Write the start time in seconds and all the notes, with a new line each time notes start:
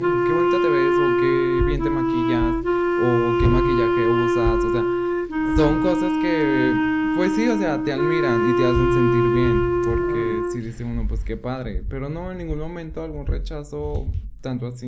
0.00 F4
1.76 E4
2.62 F4
5.28 D#4
7.95 F4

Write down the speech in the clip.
qué bonita te ves, o qué bien te maquillas, o qué maquillaje usas, o sea, son cosas que, pues sí, o sea, te admiran y te hacen sentir bien, porque si dice uno, pues qué padre, pero no, en ningún momento algún rechazo, tanto así,